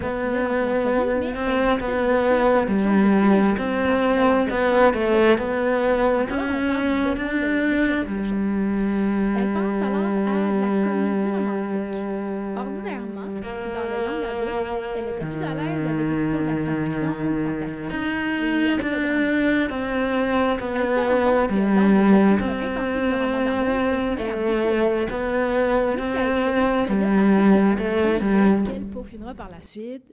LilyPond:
\new Staff \with { instrumentName = "cello" } { \time 4/4 \tempo 4 = 67 b4. c'8 b4 g4 | c'4 b8 a8 b4 cis'4 | d'4 g2.~ | g2. ais4~ |
ais4 dis2. | dis'4 d'4 c'4 b4 | g4 c'2 a4 | b4 c'4 g4 a8 g8 | }